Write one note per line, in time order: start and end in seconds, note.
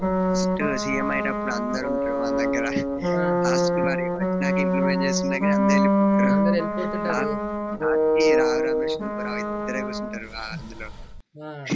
0.00 0.59 F#3
0.59 1.79 G#3
1.80 3.00 C#3
3.01 4.19 F3
4.19 5.39 F#3
5.39 6.56 G3
6.56 7.76 G#3
7.78 8.98 D#3
8.99 10.19 G#3